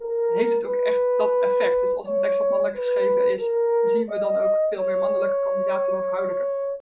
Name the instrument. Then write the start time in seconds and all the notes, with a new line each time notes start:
horn
0.00 A#4
0.64 B4
2.04 C#5
2.74 B4
3.38 A#4
4.08 D#5
4.76 C#5